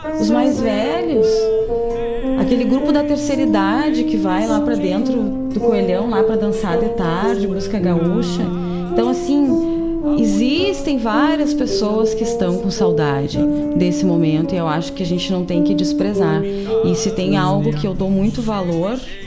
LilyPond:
\new Staff \with { instrumentName = "tuba" } { \time 4/4 \tempo 4 = 108 dis'8 d'8 c'8 ais8 a4 ais4 | c'4 d'4 dis'2 | d'4 c'4 ais4 a4 | ais4 g4 f2 |
f'4 e'4 d'4 cis'4 | d'4 g8 a8 ais4 a4 | d'2 cis'2 | d'4 g4 a4 d4 | }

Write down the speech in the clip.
Os mais velhos. Aquele grupo da terceira idade que vai lá para dentro do coelhão, lá para dançar de tarde, música gaúcha. Então, assim, Existem várias pessoas que estão com saudade desse momento e eu acho que a gente não tem que desprezar. E se tem algo que eu dou muito valor,